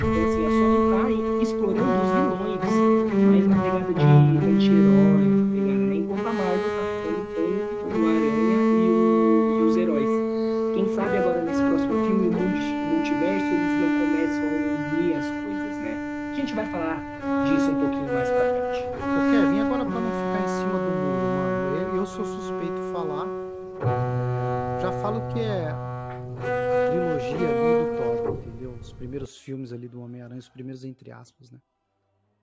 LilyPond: \new Staff \with { instrumentName = "double bass" } { \time 4/4 \tempo 4 = 68 a2 fis4 a8 g8 | fis8 d8 g2 gis4~ | gis4 a2.~ | a8 b8 cis'8 a8 d'2~ |
d'2.~ d'8 cis'8~ | cis'8 b4 cis'4 fis4.~ | fis2. b,4~ | b,2 b4 ais4 | }